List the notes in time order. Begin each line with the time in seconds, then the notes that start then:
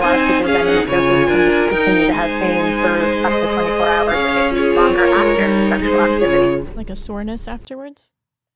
0.00 C4 D#4 C5 G#5
0.42 C#4 G#4 F5
0.65 D#4 F#5
0.86 C#3 F4 C#5 G#5
1.28 D4 A#4
1.70 D#4 G5
2.11 G#3 C5 G#5
3.27 G#4 D#5
4.08 C#4 C#5 F5
4.55 F4 G#4 C#5
4.75 C4
4.95 A#3 A#4
5.15 G#3
5.37 G3 D#4
5.79 G#3 G#4 C5
6.19 C#3 F4 C#5